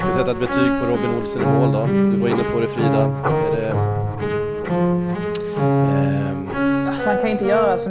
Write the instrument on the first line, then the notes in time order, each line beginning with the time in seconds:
double bass
0.00 F#3
0.48 C#4
0.94 G#3
1.41 C#3
1.85 G3
2.34 G#3
2.79 C#3
3.28 D#3
3.72 G#2
4.19 G#3
4.68 F3
5.13 G#3
5.57 C#3
6.52 C#4
6.98 B3
7.42 A#3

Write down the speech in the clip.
ska sätta ett betyg på Robin Olsen i mål då. Du var inne på det Frida. Är det... Um... Alltså han kan ju inte göra så